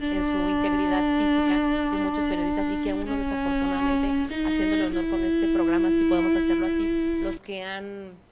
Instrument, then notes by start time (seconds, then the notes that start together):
viola
0.00 D4
3.06 C#4
4.30 D#4
4.92 E4